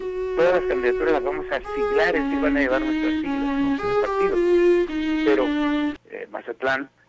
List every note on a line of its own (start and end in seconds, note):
0.00 1.59 F#4
1.64 2.12 G#4
2.12 2.66 C#4
2.70 3.24 D#4
3.24 3.78 C#4
3.78 4.05 G#4
4.05 4.32 G4
4.32 4.86 F4
4.88 5.39 D#4
5.39 5.93 D4